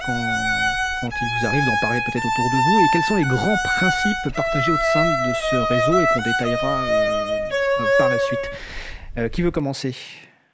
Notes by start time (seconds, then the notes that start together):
0.00 F#5
1.11 G#5
2.16 A5
3.22 F#5
4.34 E5
5.40 D#5
5.93 E5
6.18 F#5
6.43 D#5
7.50 C#5